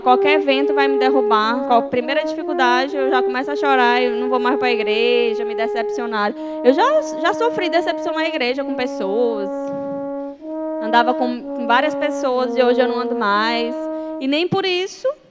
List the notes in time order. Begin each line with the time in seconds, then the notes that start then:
0.00 G4
0.45 G#4
1.42 C#4
1.93 D#4
2.38 F4
2.87 G4
3.39 G#4
6.26 D#4
8.46 C#4
10.39 D#4
11.36 C#4
12.32 A#3
13.31 D#4